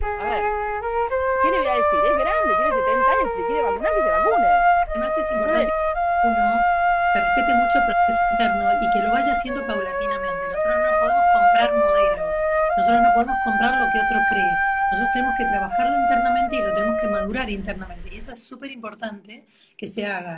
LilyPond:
\new Staff \with { instrumentName = "flute" } { \time 4/4 \tempo 4 = 111 gis'4. ais'8 c''4 d''4 | dis''4 c''4 ais'4 dis''4 | f''4 dis''2 f''4~ | f''1~ |
f''4. cis''2 dis''8~ | dis''8 f''4 d''4 dis''4 f''8~ | f''8 g''2.~ g''8~ | g''4 f''4. dis''4. | }